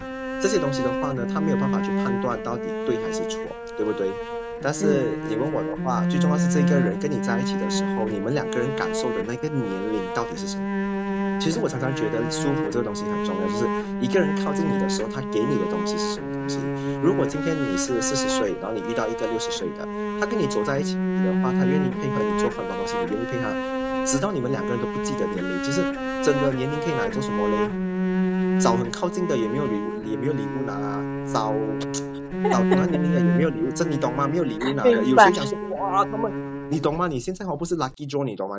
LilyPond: \new Staff \with { instrumentName = "cello" } { \time 4/4 \tempo 4 = 52 c'4 g4 a4 ais4 | dis4 f4 g4 a4 | ais4 g4 dis4 gis4 | g4 gis4 cis4 cis'8 c'8 |
ais4 gis4 fis4 gis8 ais8 | c'4 gis4 cis'8 c'8 ais8 gis8 | fis4 gis4 cis2 | fis8 f8 dis4 gis4 cis4 | }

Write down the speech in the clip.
这些东西的话呢，他没有办法去判断到底对还是错，对不对？但是你问我的话，最重要是这个人跟你在一起的时候，你们两个人感受的那个年龄到底是什么？其实我常常觉得舒服这个东西很重要，就是一个人靠近你的时候，他给你的东西是什么东西。如果今天你是四十岁，然后你遇到一个六十岁的，他跟你走在一起的话，他愿意配合你做很多东西，你愿意配合，直到你们两个人都不记得年龄。其实真的年龄可以拿来做什么嘞？找很靠近的也没有礼物，也没有礼物拿啊。找找同样年龄的也没有礼物，这你懂吗？没有礼物拿的。有些讲说哇，他们你懂吗？你现在好不是 lucky draw，你懂吗？